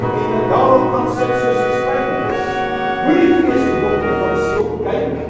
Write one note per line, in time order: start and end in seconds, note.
0.00 1.13 B2
0.00 1.14 D#4
0.00 1.15 F#4
0.00 1.16 B4
1.13 2.29 B3
1.13 4.60 F#4
1.13 2.30 B4
1.13 2.31 D#5
2.30 3.46 A#3
2.30 3.45 C#5
2.30 3.46 F#5
3.46 4.03 G#3
3.46 4.01 B4
3.46 4.61 D#5
4.01 4.61 F#3
4.01 4.59 A#4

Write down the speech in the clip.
en daarop kan sit soos geskrywe is. Moenie vrees die dogter van Sion kyk.